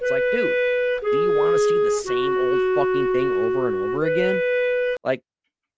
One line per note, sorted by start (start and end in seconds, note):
0.00 1.00 B4
1.01 2.01 G#4
2.04 4.00 F#4
4.00 4.97 B4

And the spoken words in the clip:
It's like, dude, do you want to see the same old fucking thing over and over again? Like,